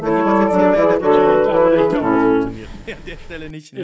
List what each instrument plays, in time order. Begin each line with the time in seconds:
0.00 bassoon A3, clarinet E4, saxophone A4, flute C#5
0.24 bassoon G3
0.47 bassoon F#3, clarinet D4, flute D5
0.74 bassoon E3, clarinet E4, saxophone G#4
0.99 bassoon D3, clarinet F#4, saxophone A4, flute C#5
1.25 flute B4
1.47 bassoon E3, clarinet E4
1.72 saxophone G#4
1.89 clarinet D4
1.98 bassoon A2, clarinet C#4, saxophone E4, flute A4